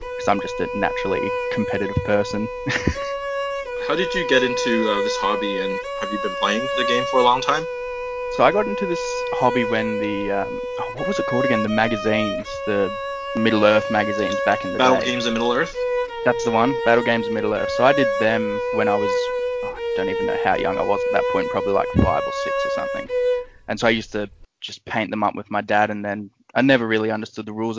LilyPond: \new Staff \with { instrumentName = "violin" } { \time 4/4 \tempo 4 = 82 b'1 | cis''4 b'2. | cis''2 b'2~ | b'2. cis''4 |
dis''4 cis''2.~ | cis''4. b'8 ais'2 | cis''4 b'2 ais'4 | b'2 cis''4. b'8 | }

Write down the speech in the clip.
because I'm just a naturally competitive person. How did you get into uh, this hobby and have you been playing the game for a long time? So I got into this hobby when the um, oh, what was it called again? The magazines, the Middle Earth magazines back in the day. Battle day. Games of Middle Earth. That's the one. Battle Games of Middle Earth. So I did them when I was oh, I don't even know how young I was at that point, probably like five or six or something. And so I used to just paint them up with my dad, and then I never really understood the rules